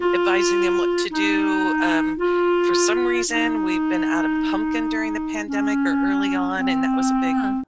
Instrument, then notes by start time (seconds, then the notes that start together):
clarinet
0.00 F4
1.10 D#4
2.16 F4
3.28 D#4
5.45 C#4
6.55 C4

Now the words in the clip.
advising them what to do. Um, for some reason, we've been out of pumpkin during the pandemic or early on, and that was a big Huh.